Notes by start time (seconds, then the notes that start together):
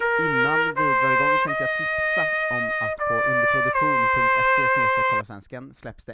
0.00 A#4
0.76 C5
1.47 D#5
2.98 D5
3.73 C5